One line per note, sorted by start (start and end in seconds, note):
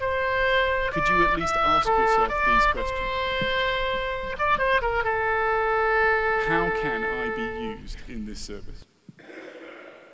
0.00 0.91 C5
0.91 1.37 D5
1.39 1.85 E5
1.85 2.29 A4
2.29 2.74 D5
2.76 4.36 C5
4.38 4.58 D5
4.58 4.81 C5
4.81 5.04 A#4
5.04 7.78 A4